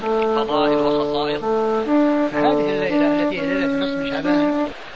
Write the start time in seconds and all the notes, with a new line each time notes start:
0.00 A3
0.48 D3
1.40 A3
1.85 D4
2.31 D3
2.88 D4
3.35 C#4
4.22 D4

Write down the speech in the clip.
فضائل وخصائص؟ هذه الليلة التي هي ليلة نصف شعبان